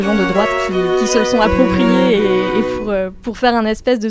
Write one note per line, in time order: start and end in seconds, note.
0.00 0.71 A#3
0.00 0.32 C#4
0.00 0.72 C#5
0.00 0.34 F#5
0.32 1.39 F#4
0.32 0.70 E5
0.71 1.42 B3
0.71 1.07 F#4
0.71 1.43 D#5
1.07 1.76 B4
1.42 2.15 F#3
1.42 2.14 E4
1.42 2.15 C#5
1.76 2.12 A#4
2.14 2.87 B2
2.14 2.87 D#4
2.14 2.85 F#4
2.14 2.89 B4